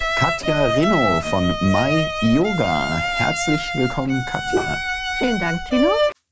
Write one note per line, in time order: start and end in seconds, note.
0.00 0.39 E5
0.42 0.81 D#5
0.81 1.22 E5
1.22 2.44 D#5
2.44 4.07 F5
4.09 5.71 F#5
5.71 6.11 D5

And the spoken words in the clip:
Katja Rino von My Yoga. Herzlich willkommen, Katja. Vielen Dank, Tino.